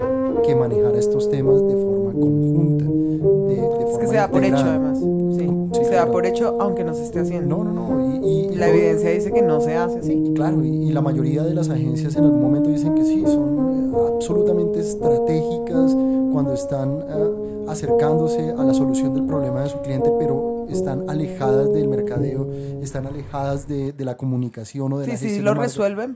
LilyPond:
\new Staff \with { instrumentName = "tuba" } { \time 4/4 \tempo 4 = 84 c'8 ais8 gis4 g4 d4 | dis8 g8 ais4 c'4 f4 | ais2 f4 c'8 g8 | gis4 ais4 dis2~ |
dis4 d'4 dis'8 d'8 c'8 ais8 | gis4 ais4 c'4 cis'4 | gis4 ais4 c'4 cis'4 | ais4 fis4 gis4 cis4 | }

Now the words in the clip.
que manejara estos temas de forma conjunta, de, de Es forma que se da por hecho, además. Sí. Sí, se da por hecho, aunque no se esté haciendo. No, no, no. Y, y- y la todo- evidencia dice que no se hace así. Y claro, y, y la mayoría de las agencias en algún momento dicen que sí, son eh, absolutamente estratégicas cuando están ah, acercándose a la solución del problema de su cliente, pero están alejadas del mercadeo, están alejadas de, de la comunicación o de Sí, la sí, gestión lo marca, resuelven,